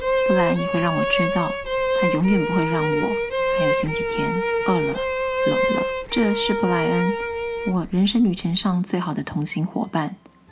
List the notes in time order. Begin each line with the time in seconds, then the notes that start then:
0.00 C5
0.55 C#5
1.65 C5
2.23 A#4
3.30 C5
3.87 A#4
4.94 C5
6.09 A#4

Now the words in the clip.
布莱恩也会让我知道，他永远不会让我还有星期天饿了、冷了。这是布莱恩，我人生旅程上最好的同行伙伴。